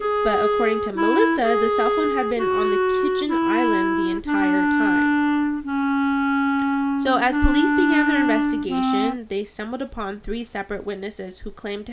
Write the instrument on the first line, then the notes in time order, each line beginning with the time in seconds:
clarinet
0.00 G#4
0.93 E4
1.41 G#4
2.36 F#4
3.26 E4
4.25 D4
5.63 C#4
7.28 D4
8.67 C4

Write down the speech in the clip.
but according to Melissa, the cell phone had been on the kitchen island the entire time. So, as police began their investigation, they stumbled upon three separate witnesses who claimed to